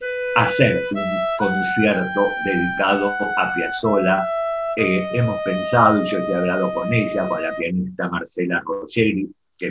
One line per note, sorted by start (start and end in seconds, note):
0.01 0.94 B4
0.94 1.39 E5
1.39 1.87 F#5
1.90 2.86 G5
2.86 3.81 F#5
3.82 4.77 E5
4.77 7.62 D#5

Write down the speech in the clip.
hacer un concierto dedicado a Piazzolla. Eh, hemos pensado, y yo he hablado con ella, con la pianista Marcela Rogeri, que